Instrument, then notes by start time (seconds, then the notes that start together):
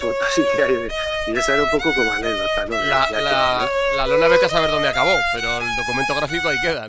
violin
0.00 C#5
0.88 D#5
1.35 E5
1.78 F#5
2.22 D#5
2.71 E5
3.12 D#5
3.59 C#5
4.04 B4
4.48 D#5
4.93 F5
5.37 F#5
5.60 G#5
6.28 F#5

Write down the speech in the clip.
fotos sí que hay, de, y esa era un poco como anécdota, ¿no? la, la, la lona vete a saber dónde acabó, pero el documento gráfico ahí queda,